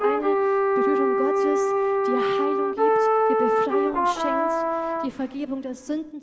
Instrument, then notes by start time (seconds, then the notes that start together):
trombone
0.00 G#4
0.22 G4
2.77 A4
3.69 G4
3.95 F4
4.16 E4